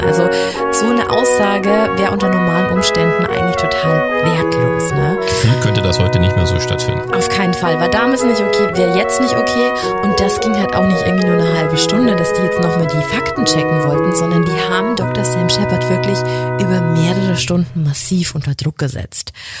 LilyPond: <<
  \new Staff \with { instrumentName = "trumpet" } { \time 4/4 \tempo 4 = 110 fis'4 cis''4 dis''4 cis''4 | dis''4 e''4 fis''8 e''8 dis''4 | cis''2 b'2~ | b'4 cis''4 dis''4 e''4 |
fis''8 e''8 dis''4 cis''4 fis''8 dis''8~ | dis''4 e''8 fis''16 e''16 dis''4. e''8~ | e''8 dis''4 cis''2 b'8~ | b'1 | }
  \new Staff \with { instrumentName = "horn" } { \time 4/4 cis'4 fis'2. | b'2 cis''4. b'8~ | b'4 ais'4 fis'2~ | fis'2 b'2 |
cis''4. b'8 ais'8 b'8 cis''8 dis''8 | cis''8 b'2.~ b'8 | ais'8 b'4.~ b'16 gis'16 ais'4 fis'8~ | fis'1 | }
  \new Staff \with { instrumentName = "trombone" } { \time 4/4 ais4 cis'4 b4 cis'4 | fis'4 gis'4 fis'4. gis'16 a'16 | gis'4 fis'8 e'8 dis'2~ | dis'4 fis'2 gis'4 |
fis'1~ | fis'8 gis'2~ gis'8 fis'8 e'8~ | e'8 fis'4 gis'4 fis'8 e'8 dis'8~ | dis'1 | }
  \new Staff \with { instrumentName = "tuba" } { \time 4/4 fis4 ais4 b4 ais4 | b4 gis4 ais4 b4 | e4 fis4 b,2~ | b,4 ais4 b4 ais8 gis8 |
ais4 b4 fis8 gis8 ais8 b8 | ais8 gis8 fis8 e8 fis8 gis4 cis8~ | cis8 dis4 e4 fis4 b,8~ | b,1 | }
>>